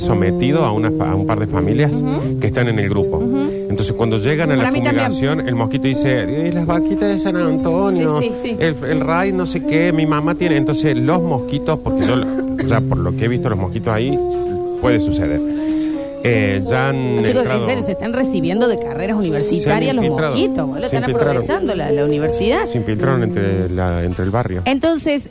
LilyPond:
\new Staff \with { instrumentName = "tuba" } { \time 4/4 \tempo 4 = 81 f4 dis4 d4 c4 | g2 c'2 | d'4 dis'4 c'4 b4 | c'4 d'4 dis'4 b4 |
c'4 c4 f4 f'4 | d'4 dis'8 cis'8 c'8 ais8 gis4 | cis'8 c'8 ais4 gis4 ais8 c'8 | cis'8 ais8 g8 a8 ais4 f4 | }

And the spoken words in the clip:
Sometido a, una, a un par de familias que están en el grupo. Entonces, cuando llegan a la también. fumigación, el mosquito dice, "Eh, las vaquitas de San Antonio, Sí, sí, sí. el, el RAI no sé qué, mi mamá tiene... Entonces, los mosquitos, porque yo ya por lo que he visto los mosquitos ahí, puede suceder. Eh, ya han No, chicos, entrado- en serio, se están recibiendo de carreras universitarias los infiltrado. mosquitos, boludo. Se Están infiltraron. aprovechando la, la universidad. Se infiltraron entre, la, entre el barrio. Entonces,